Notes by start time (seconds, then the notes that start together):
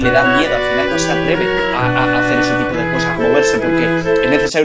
0.00 B2 D4 F#4 B4
0.22 E4 C#5
0.43 B3 F#4 B4 D5
0.87 E3 G4 C#5
1.34 F#3 F#4 A#4
1.60 E4
1.79 B2 D4 F#4 B4
2.70 E3 E4 G#4
3.17 A3 A4 C5
3.59 E3 G#4 B4
4.03 A3 A4 C5